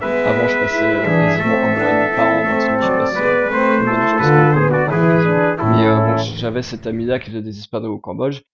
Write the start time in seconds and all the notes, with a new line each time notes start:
0.00 G#3 B3 B4 E5
0.70 E4
1.04 E3 D4 G#4
1.37 A3 C4 A4
1.75 B3 D4
2.11 C4 E4
2.45 A3 C4
2.81 F#3 D5
3.14 G#3 B3 B4
3.48 A3 C4 C5
3.85 E4 A4
4.18 D3 F4 B4
4.52 B3 G#4 C5
4.70 F#4 D5
4.90 E3 E4 G#4 B4
5.23 D4
5.58 A2 C#4 E4 A4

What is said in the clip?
avant, je passais euh, quasiment un mois et demi par an. Maintenant, je passe, euh, mais maintenant, je passe quand même un mois par an quasiment. Mais euh, bon, j'avais cet ami-là qui faisait des espadrilles au Cambodge.